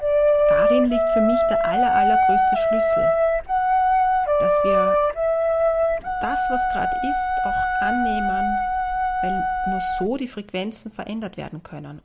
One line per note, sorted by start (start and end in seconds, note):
0.00 0.86 D5
0.88 1.71 E5
1.71 2.55 F#5
2.55 3.41 E5
3.46 4.26 F#5
4.26 5.12 D5
5.14 6.00 E5
6.02 10.07 F#5